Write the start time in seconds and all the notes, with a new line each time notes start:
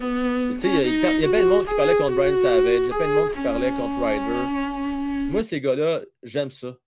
0.00 B3
0.62 C#4
0.84 D#4
1.23 F#4
1.66 G#4
2.08 F#4
2.91 G#4
3.35 C#4